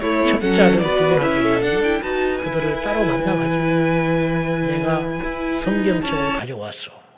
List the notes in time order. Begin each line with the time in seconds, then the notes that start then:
0.00 A3 E4 C#5
0.23 B3
0.40 F#3 C#4 A4 F#5
0.78 B3 F#4 B4 D5
1.21 C#4 E4 E5
1.43 A4
1.61 D4 F#5
1.83 E4 G5
2.01 D#4 F#4 B4 A5
2.37 E4 G#5
2.44 E4
3.19 E3
5.23 E4
5.63 D#4
6.01 C#4 C#5 A5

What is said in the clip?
첩자를 구분하기 위하여 그들을 따로 만나가지고 내가 성경책을 가져왔어.